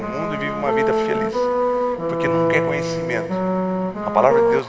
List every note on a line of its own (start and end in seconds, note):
0.00 0.64 G#3
0.64 1.30 A3
1.31 1.97 B3
1.97 3.28 E3
3.28 3.93 F#3
3.93 4.26 G#3
4.27 4.59 A#3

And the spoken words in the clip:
mundo e vive uma vida feliz. Porque não quer conhecimento. A palavra de Deus